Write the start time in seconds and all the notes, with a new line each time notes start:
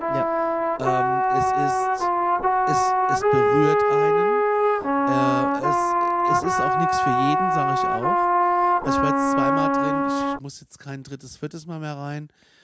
0.00 E4
0.84 F#4
1.99 F4
2.42 F#4
3.21 G#4
4.83 C#4
5.62 F4
6.43 F#4
8.01 F4
8.84 C#4